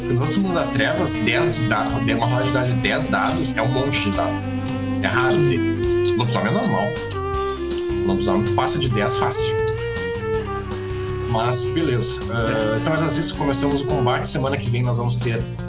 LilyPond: \new Staff \with { instrumentName = "viola" } { \time 4/4 \tempo 4 = 135 f'8 dis'8 cis'4 dis'4 f'8 dis'8 | cis'4 d'4 c'2 | d'2 c'4. f'8~ | f'8 e'8 f'4 ais'2 |
g'4 f'2. | g'4 a'4 ais'4 a'8 g'8 | fis'1 | d'2 cis'4 fis'4 | }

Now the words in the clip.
Porque nos outros Mundo das Trevas, 10 de dado, uma roda de dado de 10 dados é um monte de dado. É raro ter. O Lobisomem é normal. O Lobisomem tu passa de 10 fácil. Mas, beleza. Ah, então era isso. Começamos o combate. Semana que vem nós vamos ter